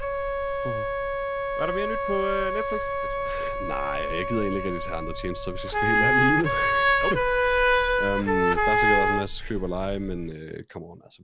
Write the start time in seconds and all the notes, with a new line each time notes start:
0.00 C#5
5.72 G#4
6.44 C#5
7.14 B4
8.26 A4
8.55 G#4